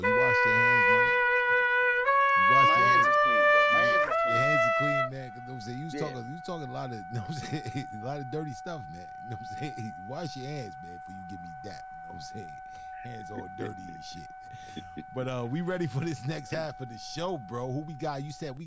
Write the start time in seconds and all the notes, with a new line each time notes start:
0.02 B4
2.05 C#5
3.03 D5
4.10 E5
5.09 F#5